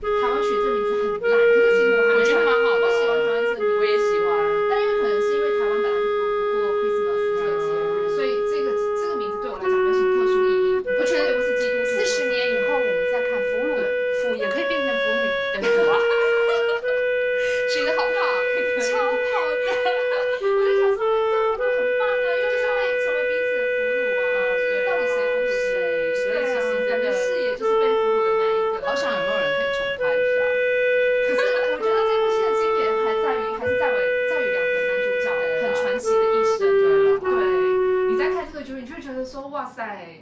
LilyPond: \new Staff \with { instrumentName = "clarinet" } { \time 4/4 \tempo 4 = 50 gis'4 ais'2 gis'4~ | gis'1 | fis'4 b'2. | cis''4 ais'4 b'2~ |
b'4 g'8 a'8 b'2~ | b'2. a'4 | cis''4 b'4. a'4. | b'2 a'8 g'8 fis'4 | }